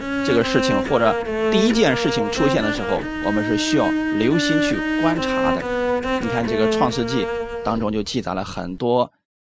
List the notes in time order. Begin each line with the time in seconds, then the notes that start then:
0.00 C#4
0.42 C4
0.88 A#3
1.26 A3
1.72 A#3
2.36 C4
2.60 D4
2.78 A#3
3.02 D#4
4.31 D4
4.73 D#4
5.16 C4
5.60 B3
6.03 C4
6.22 A#3
6.46 A3
6.89 A#3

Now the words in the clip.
这个事情或者第一件事情出现的时候，我们是需要留心去观察的。你看，这个《创世纪》当中就记载了很多